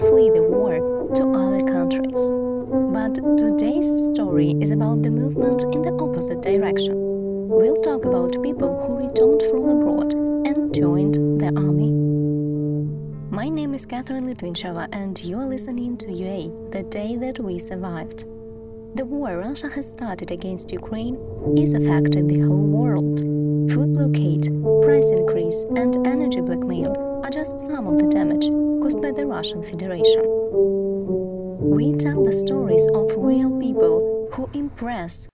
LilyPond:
\new Staff \with { instrumentName = "tuba" } { \time 4/4 \tempo 4 = 56 a8 b8 c'4 b8 c'8 d'4 | d4 b4 g4 a8 b8 | cis'8 a8 d'4 d2 | a1~ |
a1 | d2. a4 | b4 cis'4 d'4 gis4 | a8 g8 fis8 d8 g8 a8 c'8 a8 | }